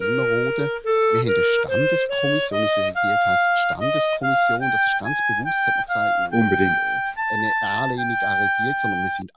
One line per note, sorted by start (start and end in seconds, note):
0.00 0.82 A#4
0.84 1.25 A4
1.25 1.67 A#4
1.68 2.09 C5
2.09 2.50 C#5
2.50 2.92 D#5
2.94 3.78 F5
3.78 4.20 D#5
4.21 4.59 F5
4.59 5.01 G5
5.03 5.43 G#5
5.43 5.85 G5
5.87 6.29 F5
6.30 7.14 G5
7.15 7.96 A5
7.96 9.22 G5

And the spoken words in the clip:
Innerrhoden wir haben eine Standeskommission, unsere Regierung heisst Standeskommission, das ist ganz bewusst, hat man gesagt. Man Unbedingt. Äh, eine Anlehnung an Regierung, sondern wir sind